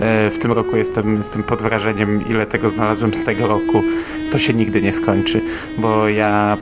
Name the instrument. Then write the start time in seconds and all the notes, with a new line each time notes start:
viola
0.00 D#4
0.24 E4
0.50 F#4
1.02 G#4
2.53 D#4
3.06 E4
3.29 D#4
3.52 E4
4.08 D#4
4.56 E4
5.62 D#4